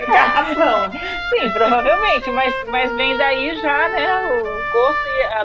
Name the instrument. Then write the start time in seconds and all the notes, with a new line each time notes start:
oboe
0.00 D5
0.45 E5
0.91 F5
1.36 E5
1.77 D5
2.21 C5
2.66 A#4
3.55 A4
4.44 D5